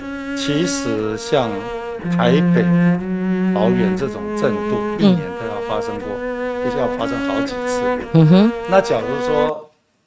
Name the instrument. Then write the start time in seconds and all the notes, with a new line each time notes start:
cello
0.00 C#4
0.99 A#3
2.03 F3
2.99 F#3
4.00 G#3
5.01 A#3
6.00 B3
7.00 C#4
7.48 B3
8.02 A#3
9.00 B3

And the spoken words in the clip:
其实像台北、桃园这种震度，一年都要发生过，也是要发生好几次。嗯哼，那假如说。